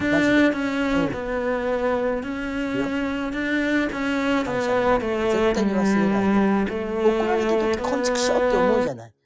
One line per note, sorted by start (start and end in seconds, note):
0.00 0.53 D4
0.53 1.08 C#4
1.13 2.23 B3
2.23 3.32 C#4
3.32 3.88 D4
3.92 4.45 C#4
4.45 5.01 B3
5.01 5.56 A3
5.56 6.67 G3
6.69 7.78 A3
7.78 8.87 B3